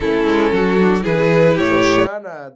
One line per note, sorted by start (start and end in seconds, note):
0.00 0.25 A3
0.00 0.79 C#4
0.00 0.53 E4
0.00 1.03 A4
0.25 0.51 G#3
0.51 1.03 F#3
0.51 1.03 F#4
0.80 1.02 D4
1.02 1.58 E3
1.02 2.06 E4
1.02 1.54 G#4
1.02 1.58 B4
1.54 2.07 A2
1.54 2.06 G4
1.54 2.07 C#5